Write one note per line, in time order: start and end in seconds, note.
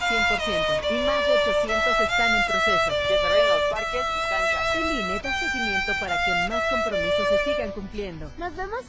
0.00 0.38 F5
0.38 0.80 D#5
0.82 1.66 D5
1.68 2.08 E5
2.08 2.48 F5
2.48 2.89 E5
2.89 3.73 D5
3.76 5.22 E5
5.23 6.07 G5
6.07 6.49 F5
6.50 6.91 E5
6.91 7.75 D5